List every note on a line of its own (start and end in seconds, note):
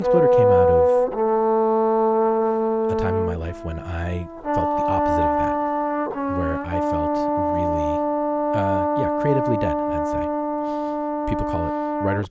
0.00 1.11 B3
1.13 3.35 A3
3.35 4.43 E4
4.43 6.10 D4
6.14 6.68 C#4
6.68 12.23 D4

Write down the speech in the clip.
Exploder came out of a time in my life when I felt the opposite of that, where I felt really, uh, yeah, creatively dead, I'd say. People call it writer's